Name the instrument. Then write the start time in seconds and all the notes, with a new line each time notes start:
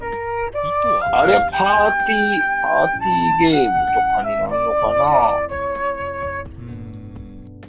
flute
0.00 A#4
0.53 D5
1.01 F5
1.51 G5
2.99 A5
3.51 F#5
4.23 E5
4.49 D5
5.48 C#5